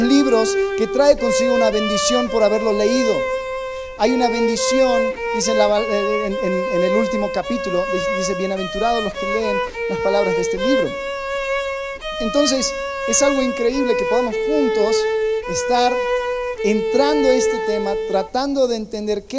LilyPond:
\new Staff \with { instrumentName = "violin" } { \time 4/4 \tempo 4 = 105 g'2 c''4 d''4 | c''2. ais'4 | c''4 ais'8 c''8 cis''4 c''4~ | c''4 cis''2 dis''4 |
cis''8 b'8 ais'4. c''8 cis''4~ | cis''4 dis''4 cis''2 | b'4 a'2 b'4~ | b'4 a'2. | }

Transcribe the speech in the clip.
libros que trae consigo una bendición por haberlo leído. Hay una bendición, dice en, en el último capítulo, dice, bienaventurados los que leen las palabras de este libro. Entonces, es algo increíble que podamos juntos estar entrando a este tema, tratando de entender qué